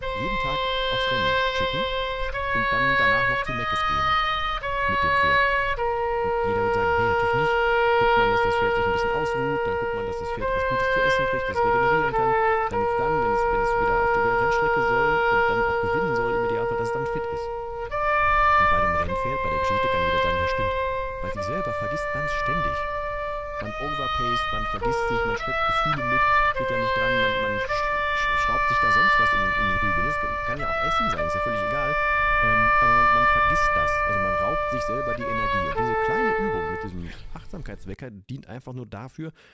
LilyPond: \new Staff \with { instrumentName = "oboe" } { \time 4/4 \tempo 4 = 52 c''2 cis''4 dis''4 | cis''4 ais'2.~ | ais'4 c''4 ais'8 a'8 ais'4~ | ais'2.~ ais'8 d''8~ |
d''8 c''2 d''4.~ | d''8 dis''4 ais'8 e''8 d''8 c''4 | d''2~ d''8 e''8 d''4~ | d''2~ d''8 cis''8 a'4 | }